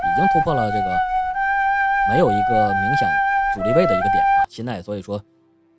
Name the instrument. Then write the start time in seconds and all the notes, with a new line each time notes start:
flute
0.00 G5
0.45 F#5
1.33 G5
2.23 F#5
2.67 G5
3.58 E5
4.01 G5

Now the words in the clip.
已经突破了这个没有一个明显阻力位的一个点啊，现在所以说。